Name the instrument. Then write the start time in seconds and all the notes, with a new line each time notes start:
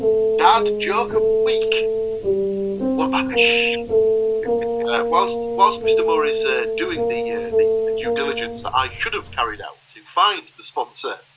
tuba
0.00 A3
0.54 G#3
1.10 A3
2.23 G3
2.80 C4
3.32 A#3
3.88 A3
4.45 A#3
5.81 A3
6.96 A#3
7.50 A3
8.03 A#3